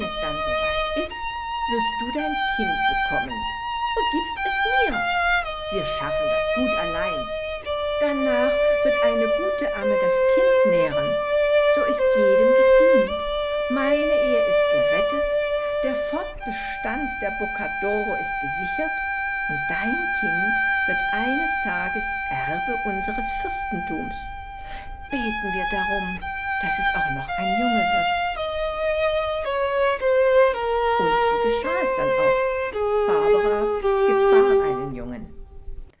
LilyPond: \new Staff \with { instrumentName = "violin" } { \time 4/4 \tempo 4 = 55 dis''4 ais''4 g''4 ais''4 | g''8 f''8 dis''2 d''4~ | d''4 c''4 d''4 c''4 | d''2. g''4~ |
g''1~ | g''2. gis''4 | g''4 f''4 dis''4 cis''8 c''8 | ais'4 c''4 gis'4 g'4 | }